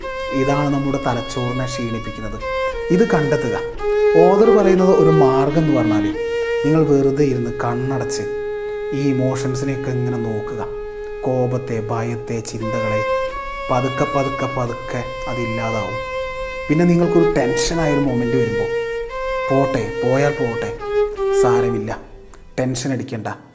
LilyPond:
\new Staff \with { instrumentName = "viola" } { \time 4/4 \tempo 4 = 88 c''4 cis''2~ cis''8 c''8 | ais'4. gis'4 g'16 f'16 g'4 | dis'4 ais'4 gis'2~ | gis'1~ |
gis'2~ gis'8 c''4 cis''8~ | cis''4. c''2~ c''8~ | c''4 gis'8 ais'8 b'8 ais'4. | c''4 ais'4. gis'8 g'4 | }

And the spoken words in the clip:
ഇതാണ് നമ്മുടെ തലച്ചോറിനെ ക്ഷീണിപ്പിക്കുന്നത്. ഇത് കണ്ടെത്തുക. ഓദർ പറയുന്നത് ഒരു മാർഗം എന്ന് പറഞ്ഞാൽ നിങ്ങൾ വെറുതെ ഇരുന്ന് കണ്ണടച്ച് ഈ ഇമോഷൻസിനെയൊക്കെ ഇങ്ങനെ നോക്കുക. കോപത്തെ ഭയത്തെ ചിന്തകളെ പതുക്കെ പതുക്കെ പതുക്കെ അതില്ലാതാവും. പിന്നെ നിങ്ങൾക്കൊരു ടെൻഷനായൊരു മൊമെന്റ് വരുമ്പോൾ പോട്ടെ പോയാൽ പോട്ടെ സാരമില്ല ടെൻഷൻ അടിക്കണ്ട